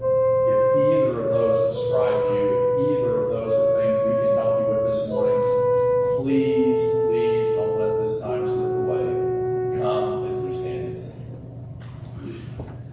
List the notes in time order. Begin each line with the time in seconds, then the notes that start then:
0.00 C5
1.16 C#5
1.73 B4
3.42 C#5
5.10 B4
6.28 A4
8.25 F#4